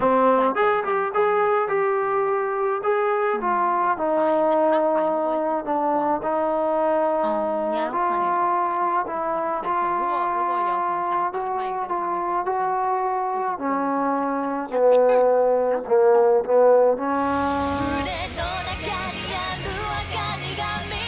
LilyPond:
\new Staff \with { instrumentName = "trombone" } { \time 4/4 \tempo 4 = 106 c'4 gis'8 g'8 gis'4 g'4~ | g'4 gis'4 f'4 dis'4~ | dis'2 d'4 dis'4~ | dis'2 f'2 |
e'4 f'2. | fis'4 f'4 fis'2 | cis'2 b2 | ais4 b4 cis'2 | }